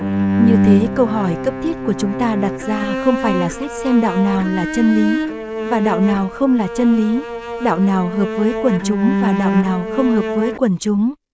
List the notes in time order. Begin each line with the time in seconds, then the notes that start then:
0.00 G2
0.83 C3
2.61 C4
3.51 A#3
4.42 D#4
5.28 A3
6.17 A#3
7.92 A3
8.80 G3
9.65 A3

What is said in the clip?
Như thế câu hỏi cấp thiết của chúng ta đặt ra không phải là xét xem đạo nào là chân lý, và đạo nào không là chân lý, đạo nào hợp với quần chúng và đạo nào không hợp với quần chúng,